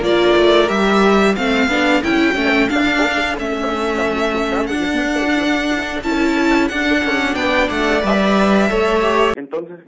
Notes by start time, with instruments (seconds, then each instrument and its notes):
0.00 cello A#3, viola F4, violin A#4 D5
0.36 cello A3
0.67 cello G3, viola G4, violin E5
1.35 cello A3, viola C4, violin A4 F5
1.67 cello B3, viola D4
2.03 cello C#4, viola E4, violin G5
2.34 cello A3, viola C#4
2.68 viola D4, cello D4, violin F5
3.37 cello A3, viola C#4, violin E5
4.66 cello D4, viola D4, violin F#5
6.03 cello C#4, viola E4, violin A5
6.68 viola D4, cello D4, violin F#5
7.04 cello C#4
7.34 cello B3, violin D5 G5
7.69 cello A3, violin F#5
8.01 cello G3, viola B4, violin E5
8.68 cello A3, viola A4, violin C#5
9.01 viola G4